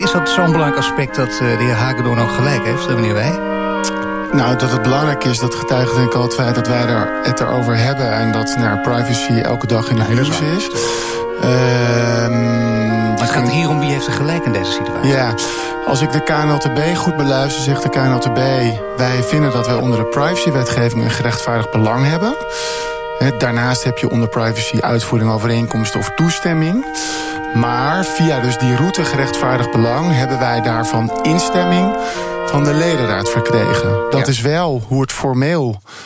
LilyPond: <<
  \new Staff \with { instrumentName = "flute" } { \time 4/4 \tempo 4 = 56 ais'4 c''4 cis''4 dis''8 cis''8 | c''4 cis''4 dis''4 f''4~ | f''4 cis''2 dis''4 | f''8 fis''8 gis''4. g''4.~ |
g''8 f''4 dis''4 d''4 dis''8~ | dis''1~ | dis''4 g''2 gis''4 | g''4 f''4 dis''4 d''4 | }
  \new Staff \with { instrumentName = "oboe" } { \time 4/4 f'8 g'8 gis'2 ais'4 | f'4 ais'4 gis'2~ | gis'2 ais'4. gis'8~ | gis'8 ais'2.~ ais'8~ |
ais'2 c''8 ais'4.~ | ais'1 | g'4 ais'2.~ | ais'4 c''4 ais'8 a'8 ais'4 | }
  \new Staff \with { instrumentName = "clarinet" } { \time 4/4 cis'4 dis'4 f'4 dis'4~ | dis'4 f'4 dis'4 cis'4~ | cis'4 f'4. fis'4 gis'8 | f'2.~ f'8 dis'8~ |
dis'8 f'4 g'4 f'4 g'8~ | g'1~ | g'4 dis'2 f'4 | dis'4 c'4 f'2 | }
  \new Staff \with { instrumentName = "bassoon" } { \time 4/4 ais4 gis4 g8 f8 g4 | a4 ais4 c'4 cis'4 | cis4 cis'4 ais4 c'4 | cis'4 d'4. dis'4.~ |
dis'8 d'4 gis4 ais4 dis8~ | dis1~ | dis2 dis'4 d'4 | dis'4 a4 f4 ais4 | }
>>